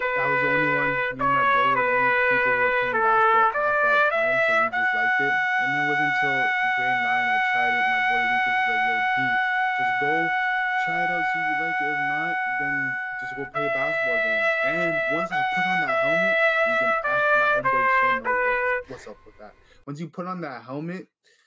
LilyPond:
\new Staff \with { instrumentName = "trumpet" } { \time 4/4 \tempo 4 = 102 b'2 cis''4 b'4~ | b'4 a'4 d''4 e''4 | fis''1~ | fis''1~ |
fis''1~ | fis''2. e''4~ | e''2 fis''4 e''4~ | e''4 d''4 c''4 b'4 | }